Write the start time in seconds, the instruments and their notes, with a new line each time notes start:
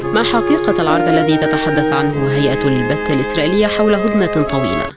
0.00 tuba C#3, viola F4 G#4, flute C#5
0.85 tuba D4, viola A#4, flute F5
1.27 viola D#4, tuba D#4, flute G5
1.70 tuba D#3
2.13 tuba G#3, viola C5, flute G#5
3.60 viola G#4, flute D#5
4.45 tuba C#4, viola C#5, flute E5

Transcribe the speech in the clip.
ما حقيقة العرض الذي تتحدث عنه هيئة البث الإسرائيلية حول هدنة طويلة.